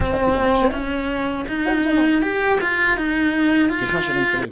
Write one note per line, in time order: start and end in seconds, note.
0.00 0.71 C4
0.71 1.45 C#4
1.48 2.22 D#4
2.22 2.59 G4
2.60 2.97 F4
2.97 3.69 D#4
3.69 4.43 F4